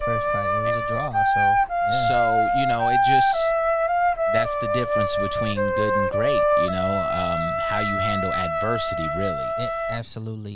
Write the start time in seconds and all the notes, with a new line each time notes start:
0.00 D5
1.12 G5
1.68 F5
2.79 G5
3.33 E5
3.87 F5
4.16 E5
4.44 D5
5.55 C5
6.11 D5
6.67 E5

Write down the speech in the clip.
first fight. It was a draw, so. So, you know, it just that's the difference between good and great, you know, um, how you handle adversity, really. It, absolutely.